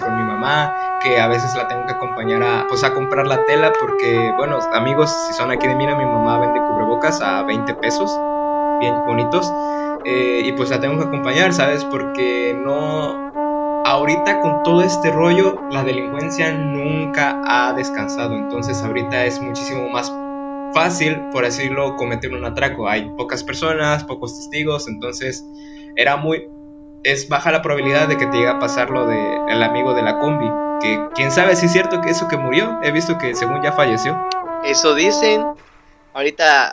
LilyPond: \new Staff \with { instrumentName = "trombone" } { \time 4/4 \tempo 4 = 54 fis'2 g'4 a'8 g'16 fis'16 | e'4 d'4. cis'8 d'4~ | d'4 cis'2. | d'2 cis'2~ |
cis'1 | d'1~ | d'4 cis'4 d'2 | e'2 fis'4 e'8 d'8 | }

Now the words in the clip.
con mi mamá, que a veces la tengo que acompañar a, pues, a comprar la tela, porque, bueno, amigos, si son aquí de Mira, mi mamá vende cubrebocas a 20 pesos, bien bonitos, eh, y pues la tengo que acompañar, ¿sabes? Porque no, ahorita con todo este rollo, la delincuencia nunca ha descansado, entonces ahorita es muchísimo más fácil, por así decirlo, cometer un atraco. Hay pocas personas, pocos testigos, entonces era muy, es baja la probabilidad de que te llegue a pasar lo del amigo de la combi. Que quién sabe si es cierto que eso que murió. He visto que según ya falleció. Eso dicen. Ahorita,